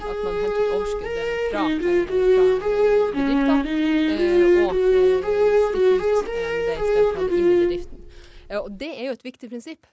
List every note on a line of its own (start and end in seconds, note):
0.00 1.04 G#4
1.04 1.53 A#4
1.53 1.80 D#4
1.80 2.06 F4
2.08 2.60 F#4
2.60 3.12 G#4
3.13 3.64 C#4
3.64 4.16 D#4
4.17 4.69 F4
4.70 5.22 F#4
5.22 5.73 G#4
5.73 5.99 F#4
5.99 6.25 G#4
6.26 6.76 A#4
6.76 7.15 G#4
7.16 7.29 F#4
7.29 7.81 F4